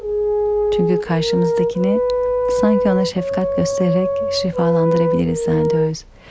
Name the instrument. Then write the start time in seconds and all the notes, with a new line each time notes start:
horn
0.00 G#4
1.06 A#4
1.74 B4
3.15 C#5
4.53 B4
5.25 A#4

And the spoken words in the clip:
Çünkü karşımızdakini sanki ona şefkat göstererek şifalandırabiliriz zannediyoruz.